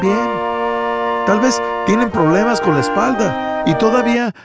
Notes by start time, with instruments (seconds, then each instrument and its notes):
0.00 double bass A#3, trombone F4, clarinet D5, flute A#5
2.08 double bass D#4, trombone D#4, clarinet A#4, flute G5
2.61 double bass D4, trombone F4
3.11 double bass C4, trombone D#4, clarinet D#5
3.67 double bass A#3, clarinet D5